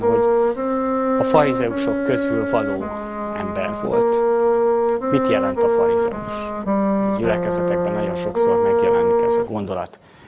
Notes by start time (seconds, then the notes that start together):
0.00 A#3
0.55 C4
1.68 C#4
2.79 G#3
3.90 A#3
4.99 C4
5.55 A#3
6.11 G#3
6.65 G3
7.22 F3
8.33 A#3